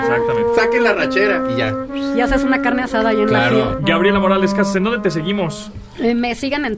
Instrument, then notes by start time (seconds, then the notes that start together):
bassoon
0.00 A#3
0.95 C4
1.87 C#4
2.89 C4
3.81 G3
4.77 G#3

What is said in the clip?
Exactamente. Saquen la rachera y ya. Y haces una carne asada ahí en Claro. la fila. Gabriela Morales Casas, ¿en dónde te seguimos? Eh, Me siguen en